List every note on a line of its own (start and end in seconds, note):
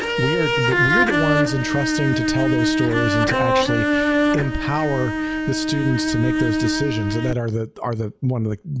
0.00 0.72 A#4
0.72 1.08 F4
1.09 1.45 D4
1.45 2.91 D#4
2.92 3.28 D4
3.32 3.66 C4
3.66 4.39 D4
4.41 7.33 D#4